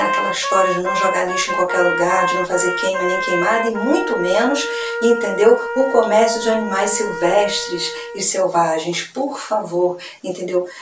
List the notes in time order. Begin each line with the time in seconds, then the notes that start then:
0.00 C5
0.42 C#5
0.84 C5
1.27 C#5
1.47 C5
1.68 A#4
2.08 C5
2.51 A#4
2.93 C5
3.73 A#4